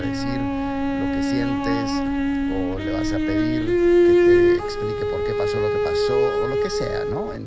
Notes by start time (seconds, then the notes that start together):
0.00 C#4
2.78 D#4
3.66 F4
4.58 G#4